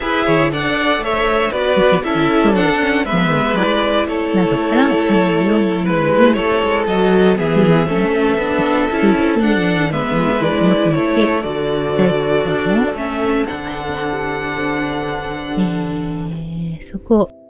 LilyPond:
<<
  \new Staff \with { instrumentName = "violin" } { \time 4/4 \tempo 4 = 118 e''4 fis''4 e''4 d''4 | e''4 fis''4 e''4 d''4 | cis''2.~ cis''8 b'8~ | b'8 cis''4 dis''4 e''4.~ |
e''2~ e''8 fis''4 e''8~ | e''8 d''4 cis''4 d''4.~ | d''4. e''4 fis''4.~ | fis''1 | }
  \new Staff \with { instrumentName = "violin" } { \time 4/4 b'8 cis''8 d''4 cis''4 b'4 | a'2 b'2 | a'2.~ a'8 b'8~ | b'8 a'2 gis'4 a'8~ |
a'2.~ a'8 b'8~ | b'4. a'2~ a'8~ | a'1~ | a'1 | }
  \new Staff \with { instrumentName = "viola" } { \time 4/4 gis'4 a'2 fis'4 | e'4 d'8 cis'8 b4 e'4~ | e'1~ | e'4. fis'4 b4 cis'8~ |
cis'8 d'4 e'4 d'4 b8~ | b8 e'2 fis'4.~ | fis'4. cis'4 d'4.~ | d'1 | }
  \new Staff \with { instrumentName = "cello" } { \time 4/4 e'4 d'4 a4 b4 | cis'4 d'4 gis2 | a2.~ a8 gis8~ | gis8 a8 gis8 fis4 e4 a8~ |
a8 b4 cis'4 d'4 gis8~ | gis4. a4 d4.~ | d8 d'4 a4 d4.~ | d1 | }
>>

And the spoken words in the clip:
えー、藤田総理などが、などから茶の湯を学んで、菊水をも菊水の意を求めて大黒湾を構えた。えー、そこ